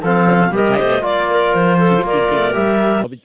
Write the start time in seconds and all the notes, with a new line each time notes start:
0.00 F3 C4 A4 F5
0.50 G3 G4 A#4 D#5
0.77 A3 C5
1.01 A#3 F4 D5
1.30 A#4
1.54 F3 C5
1.78 A4
2.03 A#3 A#4 D5
2.29 A3
2.52 G3 G4 E5